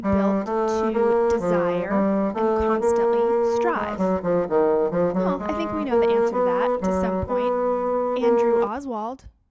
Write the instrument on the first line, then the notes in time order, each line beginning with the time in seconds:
bassoon
0.03 G3
0.45 A3
0.93 A#3
1.39 F3
1.89 G3
2.33 A3
2.80 A#3
3.75 G#3
3.97 F#3
4.23 F3
4.49 D#3
4.90 F3
5.13 F#3
5.38 G#3
5.90 A#3
6.31 B3
6.81 F#3
7.26 B3
8.20 A#3